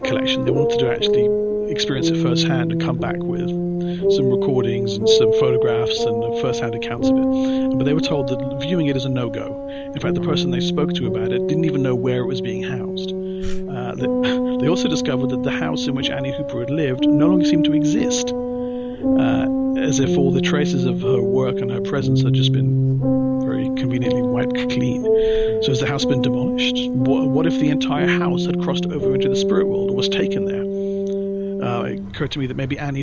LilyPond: \new Staff \with { instrumentName = "tuba" } { \time 4/4 \tempo 4 = 60 c'8 ais8 gis4 e4 f4 | g4 a4 ais4 c'4 | cis'2 f4 fis4~ | fis2 b2 |
cis'4 d'4 b4 c'4 | f4 g4 c4 c'4 | b4 a4 b4 c'4 | f4 g2. | }